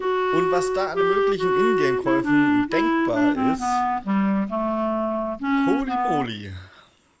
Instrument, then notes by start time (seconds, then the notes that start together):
clarinet
0.00 F#4
0.93 G4
1.36 F#4
2.02 E4
2.23 D4
2.68 E4
3.12 D4
3.34 C4
3.58 B3
4.03 G3
4.49 A3
5.39 C#4
5.85 B3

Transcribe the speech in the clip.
und was da an möglichen Ingame-Käufen denkbar ist. Holy moly.